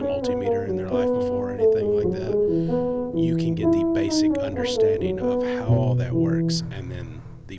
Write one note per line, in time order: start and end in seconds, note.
0.00 0.22 C#4
0.22 0.44 B3
0.44 0.67 A#3
0.67 0.89 F#3
0.90 1.58 B3
1.58 1.80 A3
1.80 2.02 G#3
2.03 2.26 F#3
2.27 2.47 G#3
2.47 2.68 E3
2.68 3.13 B3
3.13 3.58 E3
3.62 4.07 E4
4.07 4.29 D#4
4.29 4.52 C#4
4.56 4.75 B3
4.75 4.98 A3
5.01 5.20 F#3
5.20 5.66 B3
5.67 6.11 B2
6.11 6.57 E3